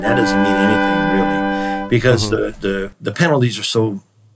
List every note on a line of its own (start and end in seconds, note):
0.00 1.92 G3
0.00 1.89 D4
0.00 1.92 B4
0.00 1.90 G5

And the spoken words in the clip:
That doesn't mean anything really, because mm-hmm. the, the, the penalties are so